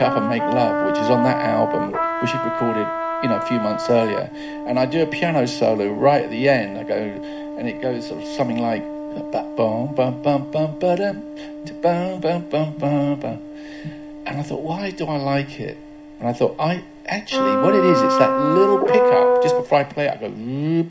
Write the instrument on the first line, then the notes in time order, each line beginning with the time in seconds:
trombone
0.00 C#4
0.36 D4
1.94 E4
4.23 D4
17.31 C4
18.86 B3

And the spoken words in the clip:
Up and Make Love, which is on that album, which he'd recorded, you know, a few months earlier. And I do a piano solo right at the end. I go, and it goes sort of something like, and I thought, why do I like it? And I thought, I actually, what it is, it's that little pickup just before I play it. I